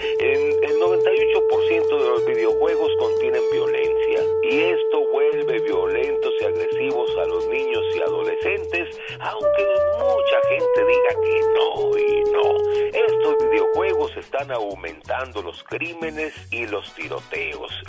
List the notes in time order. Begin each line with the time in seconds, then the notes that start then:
0.00 A4
9.41 D5
9.99 C#5
10.58 B4
11.14 A4
11.74 G#4
12.94 A4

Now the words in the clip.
El 98% de los videojuegos contienen violencia y esto vuelve violentos y agresivos a los niños y adolescentes, aunque mucha gente diga que no y no. Estos videojuegos están aumentando los crímenes y los tiroteos,